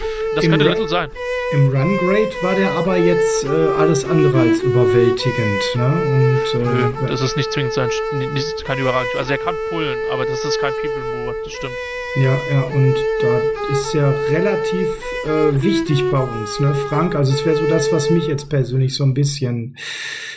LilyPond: \new Staff \with { instrumentName = "viola" } { \time 4/4 \tempo 4 = 104 a'2 b'4 c''4 | b'4 a'4 g'4 fis'8 e'8 | fis'4 b'4 a'4. gis'8 | a'2. b'4 |
a'1 | b'2 a'4. gis'8 | a'2 b'8 gis'8 e'8 fis'8 | gis'2 a'2 | }